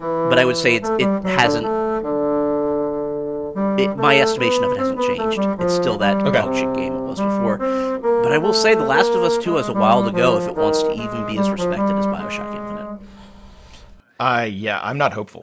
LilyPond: \new Staff \with { instrumentName = "bassoon" } { \time 4/4 \tempo 4 = 148 e2 a8 g8 fis8 d8 | a4 d2.~ | d8. g4 a4 b4 c'16~ | c'16 b8 a8 g8 f4 g4 c16~ |
c4.~ c16 g4 c'4 ais16~ | ais8. a4~ a16 ais4~ ais16 gis8. | g4 f4 dis4 gis4 | g8 f8 g4 gis2 | }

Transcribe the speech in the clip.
but I would say it's, it hasn't. It, my estimation of it hasn't changed. It's still that Okay. dog shit game it was before. But I will say, The Last of Us Two has a while to go if it wants to even be as respected as Bioshock Infinite. Uh, yeah, I'm not hopeful.